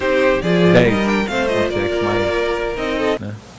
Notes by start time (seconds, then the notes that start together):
0.00 C4 D#4 G4 C5
0.41 F3 F4 G#4 D5
0.83 G3 D#4 A#4 D#5
1.04 D4 G5
1.27 A3 C4 C5 F5
1.47 F4 D#5
1.69 A#3 A#4 D5
2.74 C4 D#4 D#5
2.98 A4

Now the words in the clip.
dez consegue mais. Né?